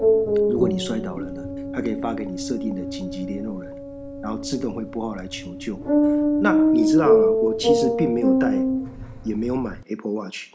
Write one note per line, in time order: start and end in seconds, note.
0.00 0.26 A3
0.26 0.55 G#3
0.59 1.16 F#3
1.16 5.85 C#4
5.85 6.44 D4
6.44 7.03 D#4
7.03 7.62 A3
7.63 8.21 A#3
8.21 8.80 C4